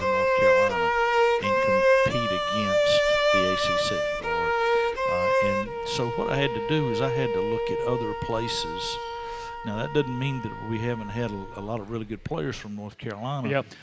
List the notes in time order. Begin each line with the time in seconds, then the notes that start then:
0.00 C5
0.69 A#4
1.42 C5
2.10 D5
4.22 A#4
4.95 C5
5.65 A#4